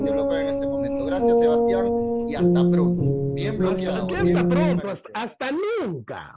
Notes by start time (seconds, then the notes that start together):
0.00 C#4
1.19 A#3
2.38 F3
2.99 C#3
3.57 F#3
4.19 F3